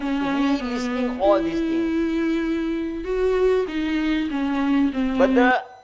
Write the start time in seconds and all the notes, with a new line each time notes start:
0.00 C#4
0.59 B3
1.24 E4
3.04 F#4
3.68 D#4
4.30 C#4
4.92 C4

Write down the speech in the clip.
we listening all these things. But the